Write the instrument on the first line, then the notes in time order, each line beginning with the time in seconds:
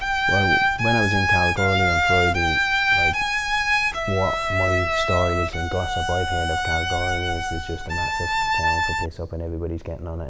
violin
0.00 G5
0.78 G#5
1.56 F5
2.34 G5
3.13 G#5
3.93 E5
5.52 F#5
7.89 A5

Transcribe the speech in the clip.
well, when I was in Kalgoorlie on Friday, like what my story is and gossip I've heard of Kalgoorlie is it's just a massive town for piss up and everybody's getting on it.